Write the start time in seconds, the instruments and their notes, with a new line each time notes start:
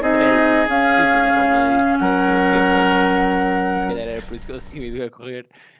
0.00 bassoon C4, clarinet D#4, oboe G#4, flute D#5
0.67 bassoon C#4, clarinet C#4, flute F5
1.34 bassoon C#3
1.98 bassoon F#3, oboe A#4, flute F#5